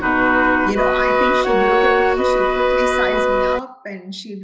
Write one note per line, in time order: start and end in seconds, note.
0.00 0.74 B2
0.00 0.71 D#4
0.00 0.72 F#4
0.00 0.73 B4
0.73 1.46 B3
0.73 3.59 F#4
0.73 1.44 B4
0.73 1.42 D#5
1.42 2.16 A#3
1.42 2.16 C#5
1.42 2.14 F#5
2.15 3.59 B3
2.15 3.59 B4
2.15 3.58 D#5